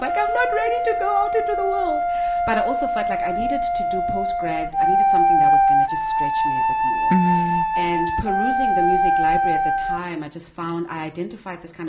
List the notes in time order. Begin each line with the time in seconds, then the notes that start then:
0.00 F5
4.71 G5
5.87 A5
8.25 G5